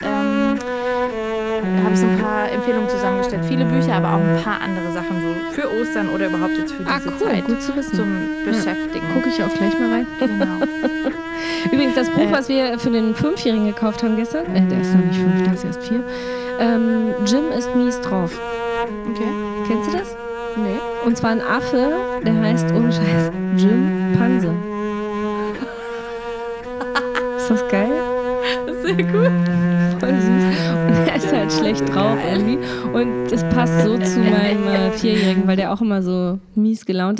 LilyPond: \new Staff \with { instrumentName = "cello" } { \time 4/4 \tempo 4 = 54 cis'8 b8 a8 fis8 b4 e4 | e'4 dis'4 cis'4 dis'4 | e'4 dis'4 e'4 ais4~ | ais4 fis4 b2~ |
b8 ais8 gis4 ais4 b4 | e4 fis4 gis4 ais4 | b2 f4 fis8 e8 | dis8 cis8 b,4 e8 fis8 a8 fis8 | }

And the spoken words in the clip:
Ähm, habe ich so ein paar Empfehlungen zusammengestellt. Viele Bücher, aber auch ein paar andere Sachen so für Ostern oder überhaupt jetzt für Ah, diese cool, Zeit gut zu wissen. zum Beschäftigen. Gucke ich auch gleich mal rein. Genau. Übrigens, das Buch, Äh. was wir für den Fünfjährigen gekauft haben gestern, äh, der ist noch nicht fünf, der ist erst vier. Ähm, Jim ist mies drauf. Okay. Kennst du das? Nee. Und zwar ein Affe, der heißt ohne Scheiß Jim Panse. ist das geil? Sehr gut. Voll süß. Und er ist halt schlecht drauf geil. irgendwie. Und das passt so zu meinem äh, Vierjährigen, weil der auch immer so mies gelaunt